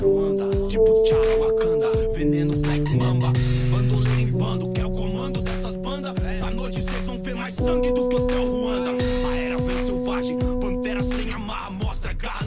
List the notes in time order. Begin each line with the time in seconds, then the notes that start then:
0.00 G3
0.73 A3
2.17 D3
2.92 B2
4.32 F#3
7.60 B3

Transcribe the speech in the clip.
Ruanda Tipo Tchala, Wakanda, veneno Black Mamba. Bandoleiro em bando, quer o comando dessas bandas? Essa noite cês vão ver mais sangue do que Hotel Ruanda. A era vem selvagem, pantera sem amarra Mostra garra